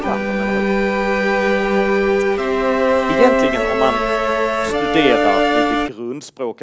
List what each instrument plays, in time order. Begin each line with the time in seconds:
0.00 cello G3, viola G4, violin B4 G5
2.37 cello C4, violin C5 E5
3.51 cello A3, viola A4, violin C#5
4.70 cello D4, violin D5 F5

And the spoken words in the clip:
bland dem, eller hur? Egentligen om man studerar lite grundspråk